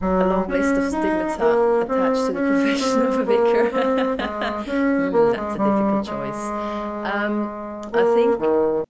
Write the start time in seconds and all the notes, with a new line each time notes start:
0.01 F#3
0.47 C#4
0.91 D#4
1.39 A#3
1.88 C4
2.32 C#4
2.79 C4
3.25 A#3
3.71 C4
4.18 G#3
4.65 C#4
5.12 A#3
5.35 G#3
5.57 G3
6.06 G#3
7.91 A#3
8.38 D#3